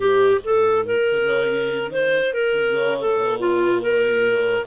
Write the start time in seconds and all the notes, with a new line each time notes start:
0.00 G4
0.44 A4
0.85 A#4
1.92 C5
2.33 A#4
2.99 A4
3.39 F4
3.81 A#4